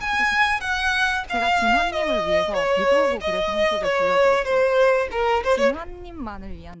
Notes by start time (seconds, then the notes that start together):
0.00 G#5
0.60 F#5
1.29 F5
1.92 D#5
2.53 C#5
3.20 D#5
3.83 C#5
4.44 C5
5.11 A#4
5.43 C5
5.58 C#5